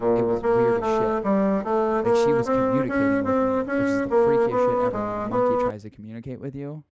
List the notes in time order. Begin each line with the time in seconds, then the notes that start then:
0.00 A#2
0.42 A#3
0.80 A3
1.23 G3
1.63 A3
2.03 A#3
2.44 C4
2.88 C#4
3.24 C4
3.66 C#4
4.09 A#3
4.50 B3
4.91 G#3
5.30 B3